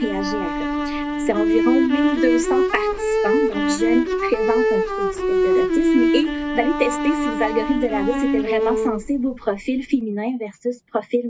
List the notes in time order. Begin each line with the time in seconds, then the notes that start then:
0.00 D4
1.35 E4
1.89 D4
2.15 E4
2.43 F#4
2.69 G#4
2.97 A4
3.53 D4
3.78 E4
4.06 F#4
4.19 G4
4.33 A4
4.87 G4
5.18 F#4
5.69 E4
6.24 D4
7.89 C#4
8.44 A3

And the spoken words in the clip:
et AGRE. C'est environ 1200 participants, donc jeunes qui présentent un trouble du spectre de l'autisme, et d'aller tester si les algorithmes de l'ADOS étaient vraiment sensibles au profil féminin versus profil